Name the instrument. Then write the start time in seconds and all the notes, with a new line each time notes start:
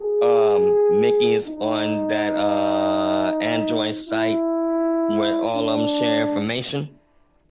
horn
0.00 G#4
1.45 D#4
4.06 E4
5.54 D4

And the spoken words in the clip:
um, Mickey's on that uh, Android site where all of them share information.